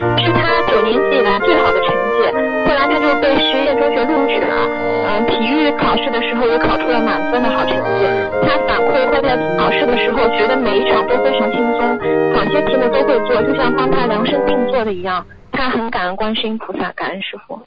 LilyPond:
<<
  \new Staff \with { instrumentName = "trumpet" } { \time 4/4 \tempo 4 = 130 ais'8 c''8 d''4 dis''4 f''4 | d''4 dis''4 f''4 g''4 | f''1~ | f''2 g''2 |
gis''4 g''4 f''2 | g''2 f''4 dis''4 | f''2 dis''2 | cis''8 c''8 ais'4 gis'4 g'4 | }
  \new Staff \with { instrumentName = "horn" } { \time 4/4 f'4 ais'2 c''4~ | c''8 ais'4 a'8 ais'2~ | ais'1~ | ais'1 |
c''4 g'4 c''4 ais'4~ | ais'2~ ais'8 gis'8 g'4 | c''4 ais'8 gis'8 g'4 ais'4~ | ais'8 gis'4 g'4 f'16 dis'16 d'4 | }
  \new Staff \with { instrumentName = "trombone" } { \time 4/4 d'8 dis'8 f'4 g'4 f'4~ | f'4 dis'4 f'4 dis'4 | d'1~ | d'2 dis'2~ |
dis'2. d'4 | dis'2 d'4 dis'4~ | dis'4 d'4 ais4 dis'4~ | dis'4.~ dis'16 cis'16 c'8 d'16 c'16 b4 | }
  \new Staff \with { instrumentName = "tuba" } { \time 4/4 ais,4 ais8 a8 g4 a4 | ais4 c'4 d'4 dis'4 | ais1~ | ais2 dis'4 d'4 |
c'4 ais4 gis4 ais4 | dis8 f8 g8 gis8 ais4 c'8 ais8 | gis4 ais4 dis4 g4 | gis4 dis4 f4 g4 | }
>>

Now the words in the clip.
是他九年级以来最好的成绩。后来他就被实验中学录取了。哦。嗯，体育考试的时候也考出了满分的好成绩。他反馈他在考试的时候觉得每一场都非常轻松，好些题目都会做，就像帮他量身定做的一样。他很感恩观世音菩萨，感恩师傅。